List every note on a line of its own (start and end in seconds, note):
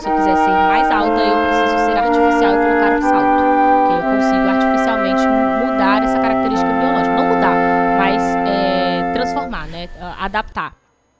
0.00 0.98 D#4
0.00 2.03 D#4
0.00 1.03 A#4
0.00 0.99 G5
0.98 1.98 A3
0.98 2.00 C5
0.98 2.99 F5
2.00 3.00 A#3
2.00 3.99 D4
2.00 2.50 A#4
2.51 3.01 G#4
3.00 4.00 B3
3.00 6.50 G4
3.00 4.00 G5
3.99 9.49 C4
3.99 6.00 C4
3.99 6.50 E5
6.00 6.50 C3
6.50 9.52 F3
6.50 9.50 A4
6.50 9.52 F5